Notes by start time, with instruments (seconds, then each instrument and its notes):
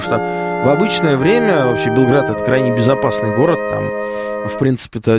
0.00 tuba F3, trombone D4, horn G#4, trumpet F5
1.16 tuba D#3, trombone D#4, horn G4, trumpet G5
2.31 tuba G#3, horn C5, trumpet D#5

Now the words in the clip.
что в обычное время вообще Белград это крайне безопасный город. Там, в принципе-то,